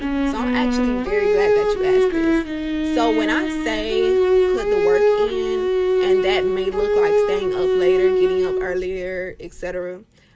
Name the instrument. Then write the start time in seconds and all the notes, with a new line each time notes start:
viola
0.00 C#4
0.36 B3
1.05 G#4
1.75 F#4
2.11 E4
2.44 D#4
3.89 F#4
4.58 G#4
5.29 F#4
6.72 G#4
7.40 F#4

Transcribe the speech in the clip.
So, I'm actually very glad that you asked this. So, when I say put the work in, and that may look like staying up later, getting up earlier, etc